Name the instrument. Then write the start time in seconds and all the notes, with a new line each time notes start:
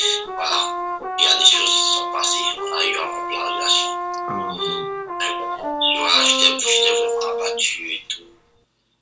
trombone
0.00 G#4
0.26 F#4
0.50 F4
1.02 F#4
1.52 F4
2.57 G4
3.03 F4
4.57 G4
5.08 F4
5.62 D4
6.12 C4
6.62 A#3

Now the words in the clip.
voilà, il y a des choses qui se sont passées. On a eu à rompre la relation. Oh. Tu vois, j'étais vraiment abattu et tout.